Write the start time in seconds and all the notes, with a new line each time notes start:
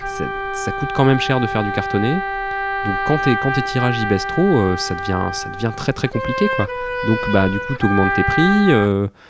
0.00 G4
6.13 C5
6.67 B4
7.79 G4